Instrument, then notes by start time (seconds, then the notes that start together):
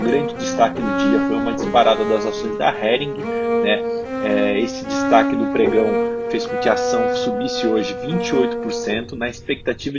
double bass
0.00 A#3
0.35 C4
0.79 C#4
1.62 G#3
3.24 A#3
4.04 C4
4.84 C#4
5.67 A#3
6.47 B3
8.09 A#3